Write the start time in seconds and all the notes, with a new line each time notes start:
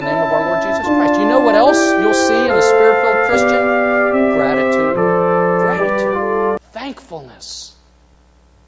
0.00 C#4 E4 E5 A5
0.83 D4 F4 D5
1.65 E4 G4 G5
2.07 C5
2.48 A3 A4 F5
3.30 B3 G4 D5
4.12 C4 E5
4.52 C5
4.95 F3 A4 D5
5.76 G3 G4 B4
6.13 F4 A4